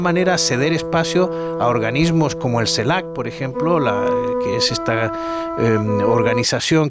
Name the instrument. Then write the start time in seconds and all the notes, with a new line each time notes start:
bassoon
0.00 E3
3.51 B3
4.67 E4
5.84 B3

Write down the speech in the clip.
manera ceder espacio a organismos como el CELAC, por ejemplo, eh, que es esta em, organización